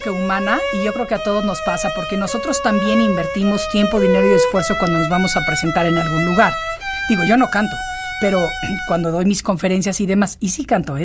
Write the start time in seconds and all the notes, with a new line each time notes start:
0.00 C#5
1.15 D#5
2.27 C#5
3.41 D#5
3.96 B4
4.55 E5
5.10 F#5
5.65 E5
6.80 G5
7.37 F#5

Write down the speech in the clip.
que humana y yo creo que a todos nos pasa porque nosotros también invertimos tiempo, dinero y esfuerzo cuando nos vamos a presentar en algún lugar. Digo, yo no canto, pero cuando doy mis conferencias y demás, y sí canto, ¿eh?